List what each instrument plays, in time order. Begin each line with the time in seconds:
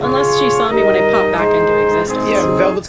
0.00 tuba C#3, trombone F4, horn G#4, trumpet C#5
0.69 tuba G3, trombone D#4, horn A#4, trumpet D#5
1.37 tuba G#3, horn G#4, trumpet C5
2.06 trombone C4, horn D#4, trumpet G#4
2.45 tuba F#3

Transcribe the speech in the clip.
unless she saw me when I popped back into existence. Yeah, Velvet's